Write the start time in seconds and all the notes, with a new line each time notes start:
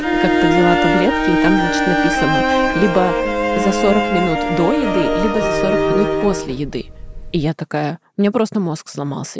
0.00 D#4 F4 A#4 F5
0.54 D4
1.05 D#4 G5
1.60 D4
2.15 C4 C5
2.72 A#3
3.23 G#3 F5
4.27 A#3 D4 A#4
4.82 D#5
5.38 D#3 G4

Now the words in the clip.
как-то взяла таблетки, и там, значит, написано либо за 40 минут до еды, либо за 40 минут после еды. И я такая, у меня просто мозг сломался.